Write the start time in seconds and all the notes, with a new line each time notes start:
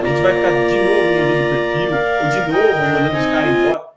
0.00 A#3 F4 D5 A#5
1.89 A#4 F5
2.48 D#4 D#5 G5
2.82 D4
3.10 C4 D#4 G#5
3.43 F4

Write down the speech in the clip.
A gente vai ficar de novo mudando o perfil, ou de novo mandando os caras embora?